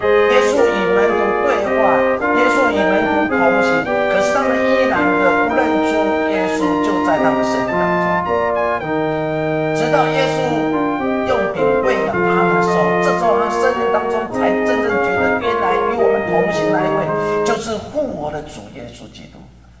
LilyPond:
<<
  \new Staff \with { instrumentName = "trumpet" } { \time 4/4 \tempo 4 = 109 dis''4 d''2 dis''4 | f''4 g''4 f''4 g''4 | dis''4 f''4 g''4. gis''8 | ais''2 a''4 ais''8 gis''8 |
g''1~ | g''4 f''8 dis''8 f''4 dis''4 | cis''2 dis''4 f''4 | cis''4 dis''4. cis''8 c''4 | }
  \new Staff \with { instrumentName = "horn" } { \time 4/4 c''4 f'2 c''4 | ais'2 c''4 d''4 | c''4 ais'2.~ | ais'4 dis''2 d''4 |
ais'1 | dis''8 d''8 c''8 ais'8 a'2 | ais'2 gis'2 | ais'2 gis'8 g'8 gis'4 | }
  \new Staff \with { instrumentName = "trombone" } { \time 4/4 gis'4 ais'4 gis'4 g'4 | f'4 dis'8 d'8 gis'4 g'4~ | g'4 f'4 dis'2 | f'4 g'4 f'2 |
dis'2.~ dis'8 f'8 | g'4 c'4 f'2~ | f'4 fis'4 dis'4 cis'8 dis'8 | f'4 ais4 dis'2 | }
  \new Staff \with { instrumentName = "tuba" } { \time 4/4 gis4 ais2 c'4 | d'4 dis'4 c'4 b4 | c'4 d'4 dis'2 | d'4 c'4 f4 ais4 |
dis2. dis'8 d'8 | c'8 ais8 a8 g8 f2 | ais2 c'4 cis'8 c'8 | ais8 gis8 g8 f8 dis4 gis4 | }
>>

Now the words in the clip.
耶稣与门徒对话，耶稣与门徒同行，可是他们依然的不认出耶稣就在他们生命当中。直到耶稣用饼喂养他们的时候，这时候他生命当中才真正觉得，原来与我们同行那一位就是复活的主耶稣基督。